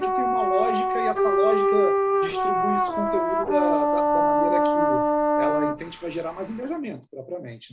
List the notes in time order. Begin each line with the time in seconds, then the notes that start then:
0.00 F#4
1.15 G4
2.31 F#4
2.88 E4
3.47 D4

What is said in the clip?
que tem uma lógica e essa lógica distribui esse conteúdo da, da, da maneira que ela entende que vai gerar mais engajamento propriamente.